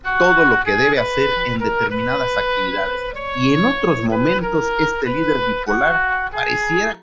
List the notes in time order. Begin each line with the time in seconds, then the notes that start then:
0.04 F#4
0.65 G#4
0.96 B4
1.60 A#4
1.89 B4
3.14 C#5
4.11 B4
4.42 A#4
5.04 B4
5.67 F#4
6.32 G#4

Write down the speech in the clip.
todo lo que debe hacer en determinadas actividades. Y en otros momentos este líder bipolar pareciera